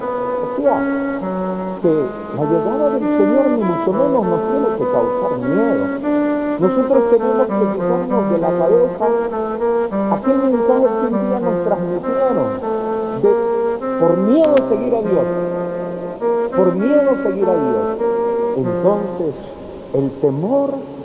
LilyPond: \new Staff \with { instrumentName = "bassoon" } { \time 4/4 \tempo 4 = 100 b4 cis'4 fis4 gis4 | a4 d'4 e'8 e8 a4 | b4 cis'4 d'4 c'8 ais8 | a8 g8 f8 g8 f4 ais8 a8 |
ais8 g8 c'8 ais8 a8 g8 f4 | c'4 a4 ais4 c'4 | c4 f2 ais8 c'8 | cis'4 a4 ais4 f4 | }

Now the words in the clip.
O sea, que la llegada del Señor ni mucho menos nos tiene que causar miedo. Nosotros tenemos que quitarnos de la cabeza aquel mensaje que un día nos transmitieron de por miedo seguir a Dios, por miedo seguir a Dios. Entonces el temor